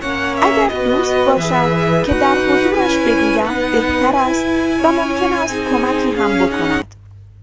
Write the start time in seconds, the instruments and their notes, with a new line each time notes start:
0.00 cello A#3, viola C#4, violin C#5 F#5
0.36 violin E5
0.68 cello B3, viola F#4, violin B4 D#5
1.36 cello E3, viola G#4, violin E5
2.05 cello D#4, viola F#4, violin F#5
2.73 cello C#4, viola E4, violin G#5
3.43 cello B3, viola D#4, violin F#5
4.11 viola E4, cello E4, violin G#5
4.78 cello C#4, violin C#5
5.46 cello C4, viola D#4, violin G#4
6.13 viola C#4, cello C#4, violin F5
6.50 viola D#4, violin F#5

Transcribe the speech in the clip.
اگر دوست باشد که در حضورش بگویم بهتر است و ممکن است کمکی هم بکند.